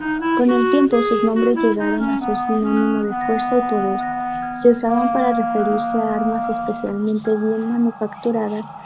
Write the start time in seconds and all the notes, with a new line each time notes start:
0.00 D#4
0.20 E4
0.45 F#4
0.88 G#4
1.32 F#4
1.53 E4
1.76 D#4
1.98 C#4
2.19 B3
2.60 C#4
3.08 B3
4.83 A#3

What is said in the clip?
con el tiempo sus nombres llegaron a ser sinónimo de fuerza y poder. Se usaban para referirse a armas especialmente bien manufacturadas,